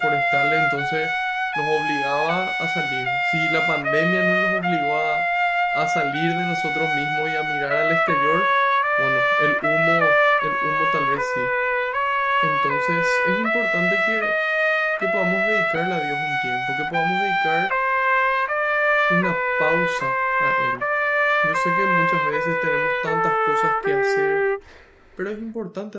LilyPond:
\new Staff \with { instrumentName = "trumpet" } { \time 4/4 \tempo 4 = 78 f''4 fis''4 gis''4 fis''4 | f''4 dis''4 f''2 | fis''2 e''8 cis''4 d''8~ | d''8 e''8 d''8 cis''4 b'4 cis''8~ |
cis''8 b'4 e''4 dis''4 e''8~ | e''8 fis''4. g''4 c''4 | d''4 b'4 c''4 d''4 | c''4 b'4 a'4 g'4 | }